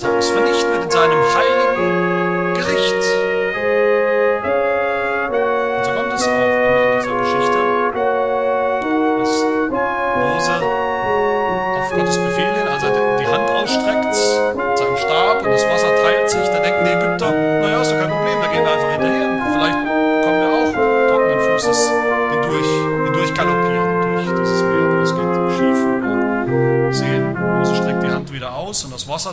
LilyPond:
<<
  \new Staff \with { instrumentName = "trumpet" } { \time 4/4 \tempo 4 = 68 ais'4 cis''2 dis''4~ | dis''4 f''4 fis''4 dis''4 | cis''4 fis''2 gis''4 | ais''4. gis''2 fis''8~ |
fis''8 f''4 dis''4 f''4 fis''8~ | fis''8 b''8 ais''8 gis''4 g''4 f''8 | dis''8 d''4 c''2 ais'8~ | ais'8 gis'8 g'8 f'8 g'4 f'4 | }
  \new Staff \with { instrumentName = "horn" } { \time 4/4 f'4 ais'8 c''8 cis''2 | c''4 cis''2 b'4 | gis'4 cis''4 ais'4 cis''4~ | cis''2~ cis''8 c''8 cis''8 dis''8 |
c''8 gis'8 ais'8 c''4 d''4 dis''8~ | dis''2 f''8 ais'4 c''8~ | c''8 ais'2 a'4 g'8~ | g'8 f'8 e'8 f'4 e'8 c'4 | }
  \new Staff \with { instrumentName = "trombone" } { \time 4/4 cis'4 f'4 gis'4 ais'4 | gis'2 fis'2 | f'4 fis'2 f'4 | fis'4. gis'4 fis'8 f'8 dis'8~ |
dis'8 f'8 fis'8 gis'2 ais'8~ | ais'8 gis'4 g'8 f'8 dis'4 c'8~ | c'8 d'8 f'8 g'8 c'8 f'4 c'8~ | c'4. gis8 ais8 g8 gis4 | }
  \new Staff \with { instrumentName = "tuba" } { \time 4/4 ais2 f4 fis4 | gis4 cis'4 ais4 b4~ | b4 ais4 dis'4 cis'8 b8 | ais8 gis8 fis8 f8 fis8 gis8 ais8 c'8 |
gis8 cis'4 gis4 fis8 f8 dis8~ | dis8 gis8 ais8 c'8 d'8 dis'4 a8~ | a8 ais4 dis4 f4. | e8 f8 c'4 c4 f4 | }
>>